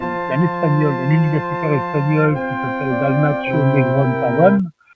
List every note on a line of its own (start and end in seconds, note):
0.00 2.28 F3
0.00 3.46 F4
0.00 2.87 C5
0.00 2.30 A5
2.32 3.47 C4
2.32 4.60 G5
2.89 3.44 D5
3.44 4.60 C3
3.44 4.60 E4
3.44 4.01 C5
4.01 4.59 A#4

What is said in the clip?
d'un, espagnol, d'un universitaire espagnol qui s'appelle Dalmacho Negron Pavon,